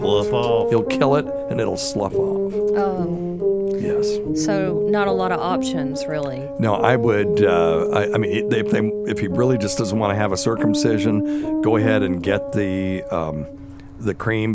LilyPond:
\new Staff \with { instrumentName = "tuba" } { \time 4/4 \tempo 4 = 142 gis4 ais4 c'4 cis'4~ | cis'4 g4 gis4 f4 | g4 gis4 dis4 gis4 | ais4 c'4 cis'2 |
ais4 gis2.~ | gis2 cis'2~ | cis'4 d'2 dis'4 | c'4 cis'2. | }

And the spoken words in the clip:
Slough off. He'll kill it and it'll slough off. Oh. Yes. So not a lot of options, really. No, I would. Uh, I, I mean, if they, if he really just doesn't want to have a circumcision, go ahead and get the um, the cream.